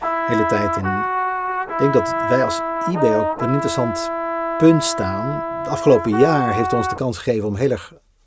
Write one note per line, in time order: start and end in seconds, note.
0.02 0.83 E4
0.83 1.68 F#4
1.69 2.94 E4
2.94 3.36 D#4
3.39 6.12 E4
6.12 6.96 F#4